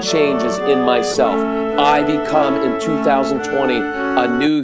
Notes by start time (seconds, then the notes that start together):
0.00 F#3 A3 A4 D5
0.58 B3 G#4
1.15 A3 C#4 A4 E5
1.70 B3 D4
2.26 C#4 E4
2.78 A3 C#4
3.37 D4 F#5
3.91 C#4 F#4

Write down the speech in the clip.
changes in myself. I become in 2020 a new